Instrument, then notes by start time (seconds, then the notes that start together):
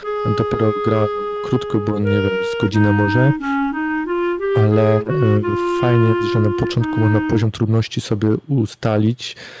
clarinet
0.02 G#4
2.03 A#4
2.72 D#4
3.39 C#4
3.72 D#4
4.05 F4
4.38 G4
4.69 G#4
5.06 F#4
5.40 F4
6.76 D#4